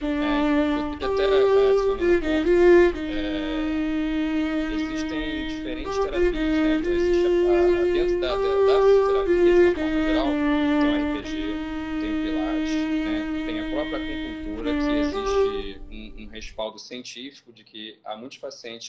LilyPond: \new Staff \with { instrumentName = "viola" } { \time 4/4 \tempo 4 = 123 d'2 g'2 | f'8 dis'8 f'4 dis'2~ | dis'1 | g'8 f'8 dis'4 f'2~ |
f'4 g'2 f'4 | dis'4 d'2 dis'4~ | dis'1~ | dis'2 d'4 g'4 | }